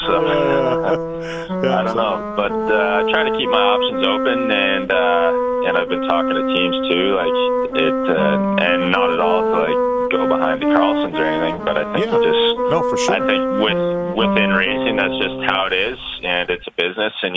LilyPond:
\new Staff \with { instrumentName = "bassoon" } { \time 4/4 \tempo 4 = 123 e2. fis4 | gis4 a2 b4 | c'2 b2 | c'2~ c'8. b4 c'16~ |
c'8. g4 c'8 b8 a4 b16~ | b8. c'4 d'4 dis'4 gis16~ | gis8. ais4 b4~ b16 c'4 | f4 g4 c2 | }